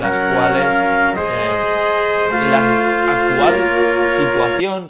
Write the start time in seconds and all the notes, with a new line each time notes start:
0.00 F#3 C#4 A#4 F#5
0.58 F5
1.14 G#3 G#4 C5 D#5
2.28 A3 F4 F5
3.45 A#3 A#4 C#5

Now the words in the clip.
las cuales eh, la actual situación